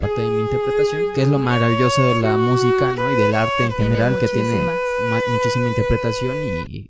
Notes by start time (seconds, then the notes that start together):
0.02 G#4
1.49 C#5
2.23 F#4
2.96 B4
3.32 C#5
3.69 B4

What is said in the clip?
parte de mi interpretación, que es lo maravilloso de la música, ¿no? Y del arte en Tiene general, que tiene muchísima interpretación y,